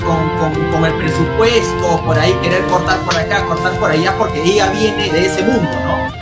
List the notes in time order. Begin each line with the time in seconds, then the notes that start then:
0.00 F3 F4 A4 C5
0.51 E3 G4
0.76 A4
1.00 C3 F4 A#4
1.26 E4
1.51 F3 F4 A4
2.01 A#2 A#4 D5
2.31 C3
2.54 D3
2.79 D#3
3.04 F3 A4 C5
4.55 D4 A#4 G#5
5.07 D#4 G5
5.33 D4
5.59 C4 C5 A5